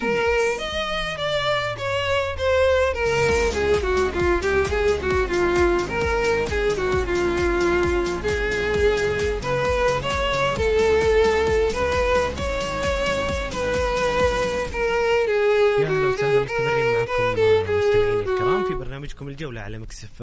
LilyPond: \new Staff \with { instrumentName = "violin" } { \time 4/4 \tempo 4 = 102 ais'4 dis''4 d''4 cis''4 | c''4 ais'4 gis'8 fis'8 f'8 g'8 | gis'8 fis'8 f'4 ais'4 gis'8 fis'8 | f'2 gis'2 |
b'4 cis''4 a'2 | b'4 cis''2 b'4~ | b'4 ais'4 gis'4 fis'8 gis'8 | ais'4 b'8 a'8 gis'4 fis'4 | }